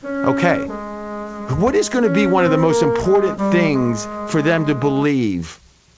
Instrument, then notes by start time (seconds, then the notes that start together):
bassoon
0.02 C#4
0.67 G#3
2.02 C#4
2.35 C4
2.68 A#3
3.03 G#3
3.37 G3
3.72 G#3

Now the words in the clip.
Okay. What is going to be one of the most important things for them to believe